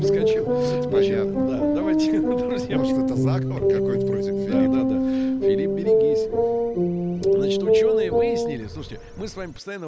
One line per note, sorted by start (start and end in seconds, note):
0.00 0.19 G3
0.19 0.42 A3
0.46 0.91 B3
0.91 1.34 G3
1.34 1.57 C4
1.59 1.79 D4
1.79 2.23 D#4
2.23 2.68 B3
2.72 3.14 C4
3.14 3.59 C3
3.60 4.50 G3
4.50 5.41 C4
5.41 5.84 G3
5.84 6.29 A3
6.32 6.74 A#3
6.74 7.20 F3
7.22 7.64 G3
7.64 8.10 A3
8.11 8.56 A#3